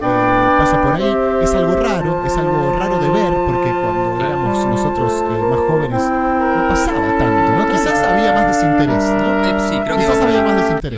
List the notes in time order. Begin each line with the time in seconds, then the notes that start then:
0.00 B3 D4 D5 G5
0.97 C4 G4 C5 E5
1.99 F3 F4 A5
4.43 G3
4.95 A3
5.39 A#3
5.89 C4 E4 G5
6.39 A#4
6.87 C#4 A4
6.94 A5
7.88 D4 F5
8.85 G3 A#4 E5
9.86 A3 C#4 A4
10.32 G4